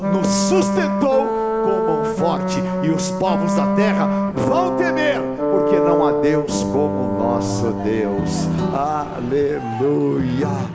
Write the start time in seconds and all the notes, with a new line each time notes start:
0.00 G3
1.09 A3
2.15 F#3
3.24 G3
4.32 C3
5.36 D3
6.46 G2